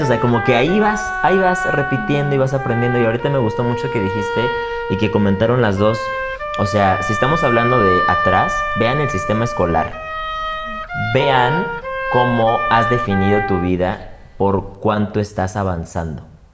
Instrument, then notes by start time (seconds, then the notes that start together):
oboe
0.00 A4
0.32 G4
0.66 F#4
2.55 G4
3.18 A#4
5.75 C5
6.39 D5
9.91 D#5
10.88 F5
11.17 A#4
11.82 C5
12.45 D5
13.08 G4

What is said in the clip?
O sea, como que ahí vas, ahí vas repitiendo y vas aprendiendo. Y ahorita me gustó mucho que dijiste y que comentaron las dos. O sea, si estamos hablando de atrás, vean el sistema escolar. Vean cómo has definido tu vida por cuánto estás avanzando